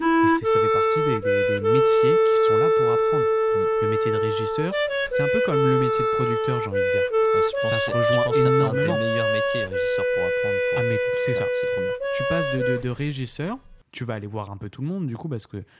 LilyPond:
\new Staff \with { instrumentName = "clarinet" } { \time 4/4 \tempo 4 = 150 e'4 a'2 b'4 | a'1~ | a'2.~ a'8. d''16~ | d''16 cis''8 b'4 a'2~ a'16~ |
a'8. b'4 a'4 cis''4 d''16~ | d''8. a'4 b'8 cis''4.~ cis''16~ | cis''16 b'2.~ b'8.~ | b'2 cis''4. b'8 | }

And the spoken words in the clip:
Et ça fait partie des, des- des métiers qui sont là pour apprendre. Mm. Le métier de régisseur, c'est un peu comme le métier de producteur, j'ai envie de dire. Ah, je pense Ça que se rejoint je pense que c'est énormément. un des meilleurs métiers, régisseur, pour apprendre. Pour, Ah, mais c'est ça. C'est trop bien. Tu passes de, de, de régisseur, tu vas aller voir un peu tout le monde, du coup, parce que